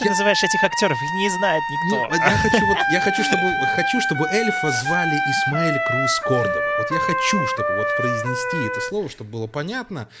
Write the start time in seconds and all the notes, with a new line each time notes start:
0.00 A5
0.70 A#5
2.09 A5
2.77 G5
4.14 F#5
4.84 G5
5.53 E5
6.22 D5
6.90 C5
7.57 D5
8.24 B4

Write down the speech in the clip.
ты называешь этих актеров? Их не знает никто. Не, я хочу, вот, я хочу, чтобы, хочу, чтобы эльфа звали Исмаэль Круз Кордова. Вот я хочу, чтобы вот произнести это слово, чтобы было понятно.